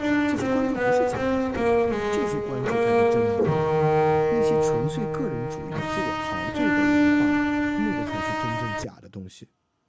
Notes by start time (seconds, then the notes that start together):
0.00 D4
0.40 C4
0.75 B3
1.15 C4
1.55 A#3
1.91 G#3
2.69 A#3
3.46 D#3
5.78 D#4
6.53 D4
8.07 D#4